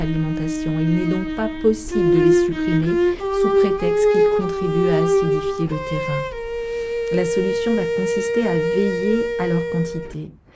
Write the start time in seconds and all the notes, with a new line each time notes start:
0.00 D#4
1.90 F4
2.51 D#4
2.84 F4
3.19 G4
3.79 G#4
4.40 G4
5.70 C5
6.32 A#4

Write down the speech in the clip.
alimentation. Il n'est donc pas possible de les supprimer sous prétexte qu'ils contribuent à acidifier le terrain. La solution va consister à veiller à leur quantité.